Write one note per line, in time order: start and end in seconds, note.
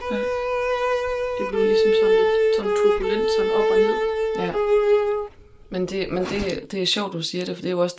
0.00 1.52 B4
1.52 2.62 A4
2.62 3.00 G#4
3.02 4.51 A4
4.51 5.27 G#4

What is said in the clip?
Ja. Det blev ligesom sådan lidt sådan turbulent, sådan op og ned. Ja. Men, det, men det, det er sjovt, du siger det, for det er jo også